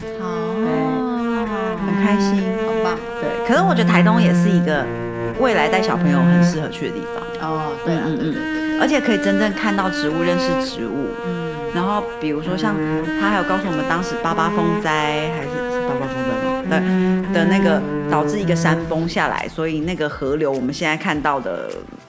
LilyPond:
\new Staff \with { instrumentName = "cello" } { \time 4/4 \tempo 4 = 101 a2 ais8 a8 g4 | a4 ais4 f2 | ais,4 a4 f4 ais4~ | ais2 dis'4 d'4 |
dis'8 d'8 c'4 ais2~ | ais4 dis4 dis'8 d'8 c'8 ais8 | gis4 ais4 b4 c'4 | fis4 g4 d4 e4 | }